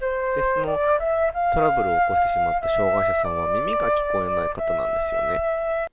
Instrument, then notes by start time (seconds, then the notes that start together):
flute
0.00 C5
0.66 D5
0.98 E5
1.33 F5
2.61 E5
3.24 D5
4.57 E5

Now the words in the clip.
でそのトラブルを起こしてしまった障害者さんは耳が聞こえない方なんですよね。